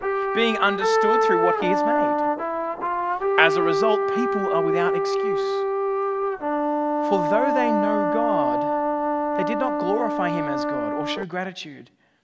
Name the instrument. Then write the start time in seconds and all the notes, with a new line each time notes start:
trombone
0.01 G4
0.80 A4
1.60 D4
2.38 E4
2.81 F4
3.20 G4
6.40 D4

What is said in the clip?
being understood through what he has made. As a result, people are without excuse. For though they know God, they did not glorify him as God or show gratitude.